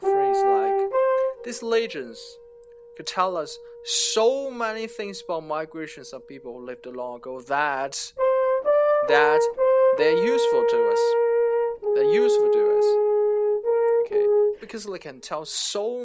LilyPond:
\new Staff \with { instrumentName = "horn" } { \time 4/4 \tempo 4 = 132 g'2 c''4 ais'4~ | ais'1~ | ais'1~ | ais'1~ |
ais'2 c''4 d''4 | ais'4 c''4 ais'2~ | ais'2 gis'2~ | gis'2 ais'4 gis'4 | }